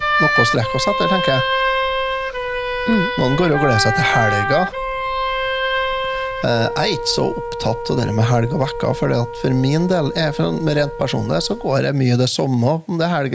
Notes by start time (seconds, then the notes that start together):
0.00 D5
0.60 C5
2.33 B4
3.52 G4
4.72 C5
6.45 A#4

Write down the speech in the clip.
noe å strekke oss etter, tenker jeg. Noen går og gleder seg til helga. Uh, Jeg er ikke så opptatt av det med helg og vekker, for for min del, jeg, for rent personlig, så går jeg mye det samme om det er helg